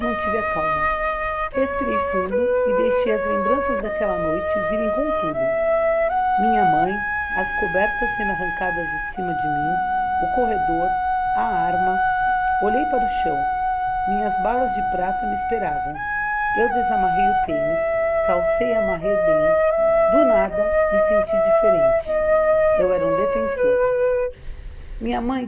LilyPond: \new Staff \with { instrumentName = "flute" } { \time 4/4 \tempo 4 = 79 dis''2 cis''4 b'4 | cis''4 dis''2 e''4 | fis''4 gis''2. | fis''1~ |
fis''1~ | fis''4 gis''4 fis''4 e''4~ | e''4 dis''4 e''4 dis''4 | e''4 dis''4 cis''4 b'4 | }